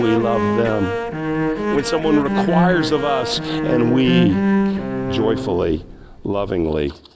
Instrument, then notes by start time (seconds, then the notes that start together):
cello
0.00 A#3
0.19 G#3
0.67 A#3
1.12 D#3
1.56 G#3
1.80 A#3
2.03 G#3
2.26 G3
2.48 F3
2.72 D#3
2.90 A#3
3.36 D#3
4.06 F3
4.32 G3
4.78 C3